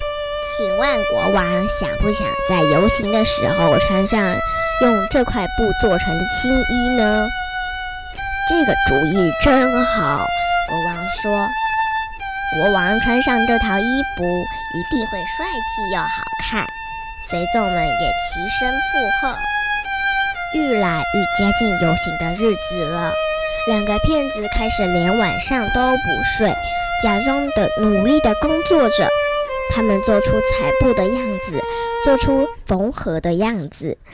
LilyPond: \new Staff \with { instrumentName = "violin" } { \time 4/4 \tempo 4 = 59 d''2 cis''4 d''4 | e''4 fis''2. | g''4 e''4 f''8 a''16 f''16 a''4 | g''2 a''2~ |
a''4 f''4 g''4 gis''8 g''8 | f''2 dis''2 | f''4 g''4 f''4 dis''4 | d''4 c''2 ais'4 | }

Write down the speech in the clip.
请问国王想不想在游行的时候穿上用这块布做成的新衣呢？这个主意真好，国王说：“国王穿上这套衣服一定会帅气又好看。”随从们也齐声附和。愈来愈接近游行的日子了，两个骗子开始连晚上都不睡，假装的努力的工作着。他们做出裁布的样子，做出缝合的样子，